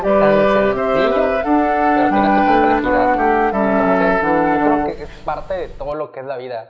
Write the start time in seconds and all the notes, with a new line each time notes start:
0.00 G3 G4 B4 D5
0.73 C4 C5 E5
1.10 B4
1.43 D4 A4 F#5
2.10 G3 B4 G5
2.46 A3
2.81 B3 F#4 F#5
3.17 A3 G4
3.51 G3 C#4 A4 E5
3.84 F#3
4.19 E3 D4 F#5
4.57 D3